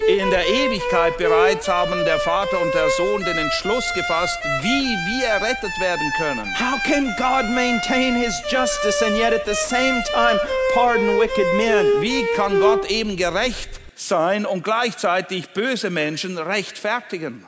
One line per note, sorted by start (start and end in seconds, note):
0.00 0.19 A4
0.19 0.39 B4
0.41 0.77 C5
0.77 1.17 B4
1.21 1.61 A4
1.63 2.40 D5
2.40 3.20 C5
3.20 3.61 E5
3.63 4.41 F5
4.41 4.61 E5
4.62 4.82 F5
4.83 5.63 G5
5.63 6.43 A5
6.43 7.04 G5
7.04 8.43 F5
8.43 9.43 D5
9.46 9.66 D#5
9.69 10.05 F5
10.05 10.46 D5
10.46 10.87 C5
10.87 11.27 A#4
11.28 11.66 C5
11.66 12.06 G#4
12.08 12.48 A#4
12.48 12.88 G4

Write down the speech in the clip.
In der Ewigkeit bereits haben der Vater und der Sohn den Entschluss gefasst, wie wir errettet werden können. How can God maintain his justice and yet at the same time pardon wicked men? Wie kann Gott eben gerecht sein und gleichzeitig böse Menschen rechtfertigen?